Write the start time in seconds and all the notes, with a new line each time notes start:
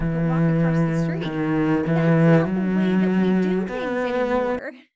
0.00 E3
1.24 D#3
1.86 E3
2.45 F#3
3.68 B3